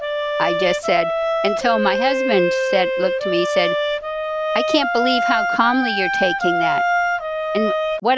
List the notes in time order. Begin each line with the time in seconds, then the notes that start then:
0.00 D5
0.82 E5
1.61 C5
3.20 D5
4.01 D#5
4.79 F5
5.60 G5
6.40 F5
7.19 D#5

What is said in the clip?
I just said, until my husband said, looked to me, said, I can't believe how calmly you're taking that. And what